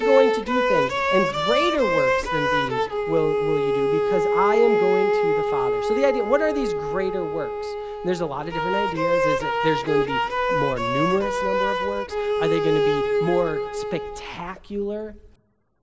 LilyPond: \new Staff \with { instrumentName = "violin" } { \time 4/4 \tempo 4 = 134 a'4 b'4 cis''4 d''4 | c''4 b'4 a'8 gis'4.~ | gis'1~ | gis'1~ |
gis'2. ais'4 | c''4 ais'4 gis'8 ais'8 b'4 | cis''4 b'2 gis'4~ | gis'1 | }